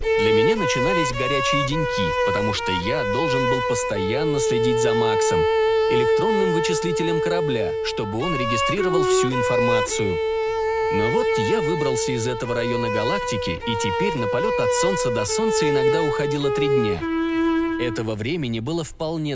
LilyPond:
\new Staff \with { instrumentName = "violin" } { \time 4/4 \tempo 4 = 106 a'4 b'4 cis''4 b'4~ | b'8 ais'8 b'2 a'4~ | a'1~ | a'2~ a'8 cis''4 fis'8~ |
fis'8 b'4 a'2~ a'8~ | a'2 b'2 | ais'4 b'2 a'4~ | a'4 gis'4 e'2 | }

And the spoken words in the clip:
для меня начинались горячие деньки, потому что я должен был постоянно следить за Максом, электронным вычислителем корабля, чтобы он регистрировал всю информацию. Но вот я выбрался из этого района галактики, и теперь на полет от Солнца до Солнца иногда уходило три дня. Этого времени было вполне